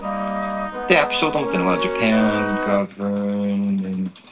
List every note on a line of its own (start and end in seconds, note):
0.00 0.70 G3
0.00 0.71 A#3
0.00 1.40 D#4
0.00 0.71 D#5
0.70 1.38 G#3
0.70 1.42 B3
0.70 1.37 B4
1.37 2.08 A#3
1.37 1.76 C#4
1.37 2.10 C#4
1.37 2.07 C#5
1.76 2.11 F#4
2.08 2.78 B3
2.08 2.78 D#4
2.08 2.78 F#4
2.08 2.78 D#5